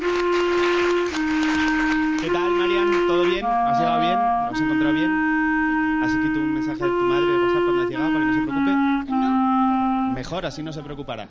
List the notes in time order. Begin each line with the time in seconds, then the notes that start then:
0.00 F4
1.11 D#4
2.25 F4
3.40 A#3
4.51 D#4
6.79 F4
7.91 D#4
8.46 C#4
9.07 C4